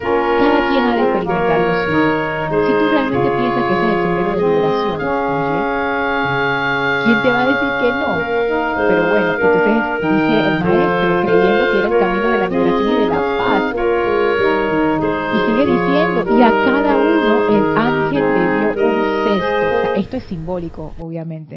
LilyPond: <<
  \new Staff \with { instrumentName = "oboe" } { \time 4/4 \tempo 4 = 96 ais'2 cis''2 | c''4 cis''2 dis''4 | f''1~ | f''1 |
g''4 c''4 f''4 cis''4 | dis''4 f''4 cis''2 | c''4 cis''4 ais'4 c''4 | ais'4 gis'4 dis''2 | }
  \new Staff \with { instrumentName = "clarinet" } { \time 4/4 f'2 ais'2 | gis'1~ | gis'1~ | gis'4 ais'4 c''4 ais'4~ |
ais'4 a'4 c''4 ais'4 | gis'2 ais'2 | gis'2 ais'4. gis'8~ | gis'8 g'8 dis'4 ais'4 c''4 | }
  \new Staff \with { instrumentName = "saxophone" } { \time 4/4 cis'4. c'8 ais4 dis'4~ | dis'4 f'2 c'4 | cis'1~ | cis'4. dis'4. d'4 |
dis'4 f'2~ f'8 fis'8 | f'8 dis'8 cis'8 dis'8 f'4 dis'4~ | dis'4 f'4 dis'2~ | dis'4 c'4 dis'4 gis'4 | }
  \new Staff \with { instrumentName = "tuba" } { \time 4/4 ais4. gis8 fis8 f8 dis4 | gis4 cis4 f4 gis4 | cis'2 cis2 | cis'4 ais4 gis4 ais4 |
dis4 f4 a4 ais4 | c'4 cis'8 c'8 ais8 gis8 g8 dis8 | gis8 fis8 f4 g4 gis4 | dis4 gis4 g4 gis8 ais8 | }
>>